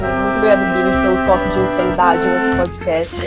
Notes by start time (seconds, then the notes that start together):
0.00 C3 C4 G4 E5
0.67 C4
1.31 B3 D4
1.96 A3 C4 A4 F#5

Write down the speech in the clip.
Muito obrigado, Bindi, pelo toque de insanidade nesse podcast.